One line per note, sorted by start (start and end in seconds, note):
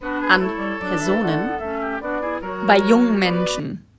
0.01 0.39 B3
0.01 0.39 D4
0.01 0.21 F#4
0.01 0.41 B4
0.21 0.39 G#4
0.39 0.56 A3
0.39 0.80 E4
0.39 1.80 A4
0.39 0.80 C#5
0.56 0.76 G3
0.80 1.00 F#3
0.80 1.19 D4
0.80 0.99 D5
0.99 1.20 E3
0.99 1.19 E5
1.19 1.59 D3
1.19 1.39 A3
1.19 1.58 F#5
1.42 1.62 B3
1.58 2.00 A3
1.58 2.02 C#4
1.58 1.99 E5
1.81 2.01 G4
2.00 2.40 B3
2.00 2.21 D4
2.00 2.21 F#4
2.00 2.40 D5
2.21 2.42 E4
2.21 2.41 G#4
2.41 3.21 F#3
2.41 3.60 F#4
2.41 3.21 A#4
2.41 3.22 C#5
3.21 3.60 B3
3.21 3.60 B4
3.21 3.60 D5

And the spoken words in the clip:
an Personen. Bei jungen Menschen.